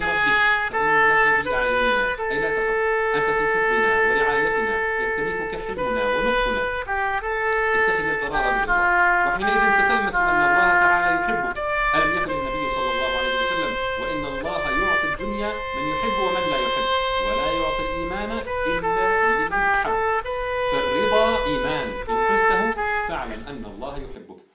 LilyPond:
\new Staff \with { instrumentName = "oboe" } { \time 4/4 \tempo 4 = 83 gis'4 a'4 b'4 a'4~ | a'1 | b'4. g'8 a'4. g'8 | f'4 g'4 f'2 |
d''4 c''2. | d''4 c''2.~ | c''4. b'8 a'4 g'8 a'8 | b'2~ b'8 a'4 gis'8 | }